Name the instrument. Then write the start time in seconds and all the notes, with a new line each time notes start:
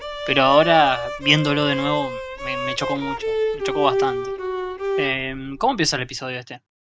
violin
0.00 D5
1.21 C5
2.37 C#5
2.78 C5
3.00 A#4
3.21 A4
3.59 G4
4.38 F#4
4.78 G4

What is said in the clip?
pero ahora viéndolo de nuevo me, me chocó mucho, me chocó bastante. Em, ¿Cómo empieza el episodio este?